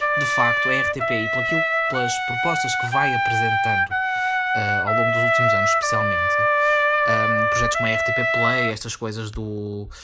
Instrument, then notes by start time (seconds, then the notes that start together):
trumpet
0.00 D5
0.99 E5
1.93 F#5
2.91 G5
3.90 F#5
4.86 E5
5.81 D5
7.74 E5